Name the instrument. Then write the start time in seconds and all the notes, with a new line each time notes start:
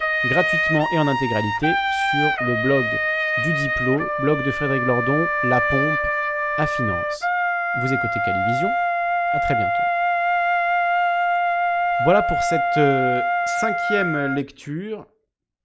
trumpet
0.00 D#5
0.79 A#5
1.62 G5
2.37 D#5
3.99 D5
7.21 F5